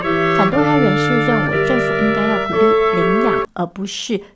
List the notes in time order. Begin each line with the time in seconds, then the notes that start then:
0.00 E3 G4 C#5 E5
0.51 D3 A4 D5 F5
1.49 G3 A#4 E5
2.50 A3 A4 C#5
2.98 G4